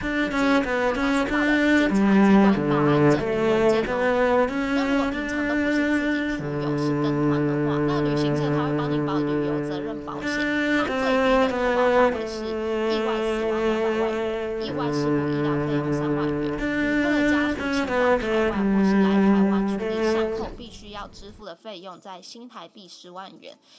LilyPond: \new Staff \with { instrumentName = "cello" } { \time 4/4 \tempo 4 = 94 d'8 cis'8 b8 cis'8 d'4 g4 | d4 a4 b4 cis'4 | d'2 d2~ | d1 |
d'4 c'4 b4 a4~ | a2. d4~ | d2 d'4. cis'8 | b8 a8 g2 a4 | }